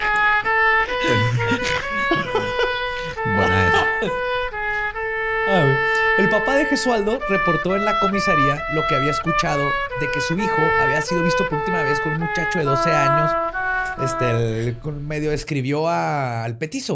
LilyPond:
\new Staff \with { instrumentName = "oboe" } { \time 4/4 \tempo 4 = 133 gis'4 a'4 b'4 ais'8 b'8 | cis''4 b'2 a'4~ | a'4 b'4 gis'4 a'4~ | a'1 |
d''4 e''4 d''4 e''4~ | e''8 d''8 cis''4 b'4 a'4~ | a'8 b'4 a'4. gis'4 | e'2 fis'4 e'4 | }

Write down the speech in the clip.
Buena esa. Ah, güey. El papá de Gesualdo reportó en la comisaría lo que había escuchado de que su hijo había sido visto por última vez con un muchacho de 12 años. Este, el- medio escribió a- al petizo.